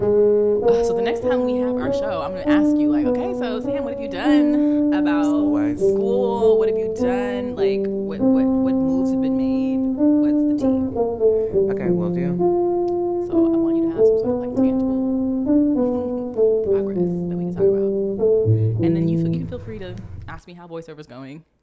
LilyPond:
\new Staff \with { instrumentName = "tuba" } { \time 4/4 \tempo 4 = 99 gis4 ais4 b4 cis'4 | d'4 b4 cis'4 d'4~ | d'4. g4 a4 b8~ | b8 g4 c'2~ c'8~ |
c'8 d'4 c'8 ais8 a8 g8 f8~ | f8 f'4. e'4 a8 b8 | c'4. d'8 b4 a8 g8 | f4 g4 a8 a,8 e4 | }